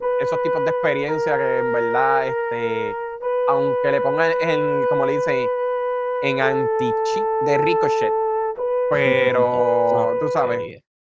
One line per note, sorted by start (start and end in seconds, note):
0.00 1.07 B4
1.07 3.21 A#4
3.21 6.41 B4
6.41 8.55 A4
8.57 10.70 B4